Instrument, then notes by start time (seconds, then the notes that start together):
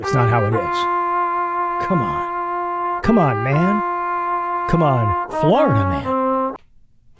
trombone
0.03 G4
0.52 F4
3.03 G4
3.52 F4
5.31 D#4
5.53 C#4
6.03 C4